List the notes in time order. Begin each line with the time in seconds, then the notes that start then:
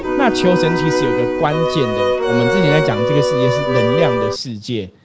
0.00 B2 D#4 F#4 B4
1.47 B3 F#4 B4 D#5
2.17 A#3 C#5 F#5
2.89 B3 D5
2.97 B4
3.65 G4